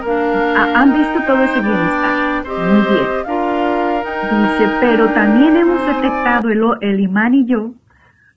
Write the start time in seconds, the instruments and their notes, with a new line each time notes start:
0.00 bassoon A#3, clarinet D4, oboe A#4, flute F5
0.83 bassoon D#4, clarinet D#4, flute G5
1.25 oboe C5
1.62 bassoon B3, clarinet D4, oboe D5
2.43 bassoon C4, clarinet G4, oboe C5, flute D#5
3.24 bassoon D4, clarinet F4, oboe A#4, flute F5
4.01 clarinet D#4, bassoon D#4, flute G5
4.84 bassoon D4
5.63 bassoon C4, oboe C5, flute G#5
6.03 oboe D5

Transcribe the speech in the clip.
han visto todo ese bienestar. Muy bien. Dice, pero también hemos detectado el, el imán y yo,